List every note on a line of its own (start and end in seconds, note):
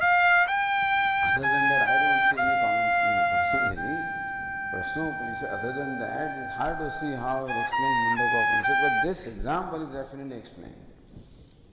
0.00 0.47 F5
0.47 1.40 G5
1.41 1.86 G#5
1.86 2.33 G5
2.36 3.75 F5
3.75 7.47 G5
7.47 7.70 G#5
7.71 8.16 A#5
8.16 8.62 G#5
8.63 9.09 G5